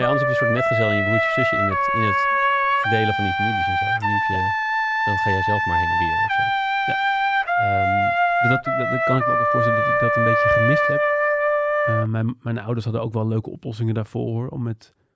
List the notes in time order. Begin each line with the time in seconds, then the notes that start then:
0.00 D5
0.56 E5
1.70 C#5
2.83 G5
4.01 A5
6.29 G5
7.46 F5
8.64 E5
9.19 D5